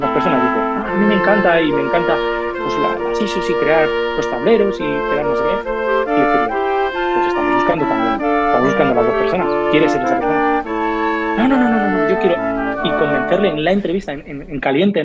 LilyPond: <<
  \new Staff \with { instrumentName = "flute" } { \time 4/4 \tempo 4 = 141 a'2 c''2 | d''2 c''4 d''4~ | d''2.~ d''16 c''8.~ | c''16 d''4 c''4 f''4 g''8.~ |
g''16 a''4 ais''4 a''8 g''8 f''8.~ | f''16 e''16 f''8 e''4 d''4 f''4 | g''4 a''2 fis''4 | e''4.~ e''16 d''2~ d''16 | }
  \new Staff \with { instrumentName = "oboe" } { \time 4/4 e'2 a'2 | ais'2 c''4 ais'4~ | ais'2.~ ais'16 c''8.~ | c''16 ais'4 c''4 d''4 c''8.~ |
c''4~ c''16 d''4 e''4 d''8.~ | d''4 cis''4 a'2 | d''4 cis''2 a'4~ | a'4. g'8 fis'2 | }
  \new Staff \with { instrumentName = "clarinet" } { \time 4/4 c'2 f'2~ | f'1~ | f'1~ | f'4.~ f'16 g'8 a'4 g'8.~ |
g'16 f'2 e'4 a'8.~ | a'16 ais'8. a'8 g'8 f'4. e'8 | d'4 e'2 d'4~ | d'8 b8 cis'4 a2 | }
  \new Staff \with { instrumentName = "bassoon" } { \time 4/4 a2 f2 | ais2 a4 ais4~ | ais2.~ ais16 a8.~ | a16 ais4 a4 d'4 e'8.~ |
e'16 f'4 d'4 cis'4 d'8.~ | d'16 g8. a4 d4 d'8 c'8 | ais4 a2 d'4 | a4 a,4 d2 | }
>>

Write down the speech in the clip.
las personas, y dice, ah, a mí me encanta y me encanta pues las issues y crear los tableros y crear no sé qué, y decirle, pues estamos buscando también, estamos buscando las dos personas, ¿quieres ser esa persona? No, no, no, no, no, no, yo quiero, y convencerle en la entrevista, en caliente,